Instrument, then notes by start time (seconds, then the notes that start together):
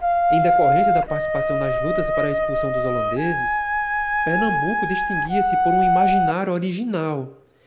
flute
0.00 F5
1.06 D#5
3.16 G#5
5.27 F#5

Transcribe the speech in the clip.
em decorrência da participação nas lutas para a expulsão dos holandeses, Pernambuco distinguia-se por um imaginário original,